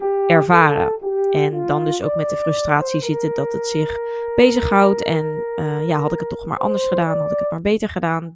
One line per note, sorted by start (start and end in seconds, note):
0.00 0.49 G4
0.49 0.99 A4
1.02 1.51 G4
1.51 2.01 F4
2.01 2.77 D5
2.79 3.02 C5
3.02 6.55 A#4
6.56 7.06 C5
7.06 7.56 D5